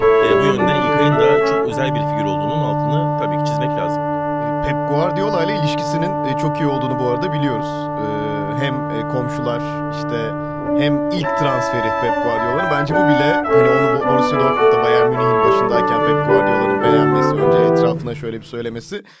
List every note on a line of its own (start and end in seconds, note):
0.00 0.26 A3
0.00 0.54 E4
0.00 14.28 A4
0.00 0.55 C#5
0.28 0.56 G3
0.57 0.85 F#3
0.57 1.39 D4
0.57 1.10 D5
0.85 1.13 D3
1.10 1.69 A3
1.10 1.66 E5
1.39 1.67 C#4
1.66 10.64 D3
1.66 11.22 D4
1.66 11.19 F#5
10.64 11.19 D4
11.19 12.87 C#4
11.19 12.06 E4
11.19 12.57 A5
12.06 12.34 D4
12.35 12.88 E4
12.57 12.85 G5
12.88 13.44 D4
12.88 13.47 D4
12.88 13.43 F#5
13.43 14.02 A3
13.43 14.02 C#4
13.43 13.99 E5
13.99 14.58 B3
13.99 14.30 D4
13.99 15.12 D5
14.31 14.56 E4
14.31 14.57 G#4
14.56 15.42 A3
14.56 15.12 F#4
14.56 16.25 A4
15.13 15.69 E4
15.13 15.71 C#5
15.43 15.71 G3
15.70 15.98 F#3
15.70 17.09 D4
15.70 16.28 D5
15.98 16.26 D3
16.26 16.84 G3
16.26 16.81 G4
16.26 16.80 B4
16.80 17.39 D3
16.80 17.37 F#4
16.80 17.36 A4
17.09 17.37 C4
17.36 17.95 E3
17.36 17.95 B3
17.36 17.95 E4
17.36 17.92 G4